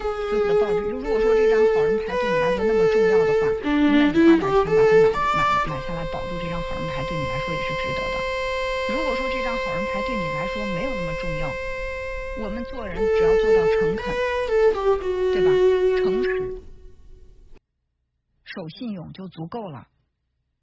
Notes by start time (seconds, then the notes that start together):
0.00 G#4
1.04 A4
2.07 B4
2.58 A4
3.64 D4
4.14 E4
4.41 G4
4.66 A4
5.13 D5
5.68 C5
12.96 A4
13.98 B4
14.48 A4
14.74 G4
15.01 F#4